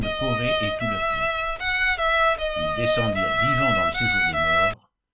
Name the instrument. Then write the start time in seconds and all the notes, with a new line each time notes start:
violin
0.02 D#5
0.79 E5
1.59 F#5
1.97 E5
2.38 D#5
3.14 E5
3.94 F#5
4.33 E5